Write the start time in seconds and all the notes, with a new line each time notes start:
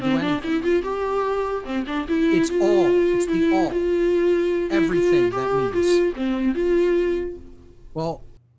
0.00 C4
0.20 D4
0.43 E4
0.63 F4
0.82 G4
1.64 C4
1.86 D4
2.08 E4
2.48 F4
3.27 E4
3.71 F4
4.70 E4
4.92 F4
5.31 G4
5.72 F4
6.16 C4
6.54 F4